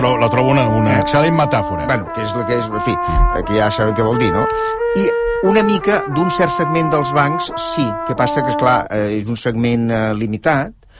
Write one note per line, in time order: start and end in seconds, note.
0.00 2.05 D4
2.06 2.71 E4
2.71 3.39 F4
3.42 4.11 E4
4.12 4.78 A4
4.78 5.44 A#4
5.44 5.78 A4
5.80 6.11 G4
6.11 7.48 F4
7.50 8.16 E4
8.16 8.84 D4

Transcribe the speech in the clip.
tro la trobo una, una Eh? excel·lent metàfora. Bueno, que és el que és, en fi, eh, que ja sabem què vol dir, no? I una mica d'un cert segment dels bancs, sí. que passa que, és clar, eh, és un segment eh, limitat,